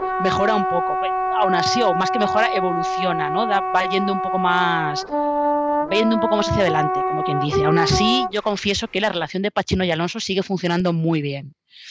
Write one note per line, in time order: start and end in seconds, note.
0.00 5.07 F#4
5.07 5.87 D4
5.87 6.66 E4
6.66 7.47 F#4
7.51 7.91 G4
7.91 8.31 F#4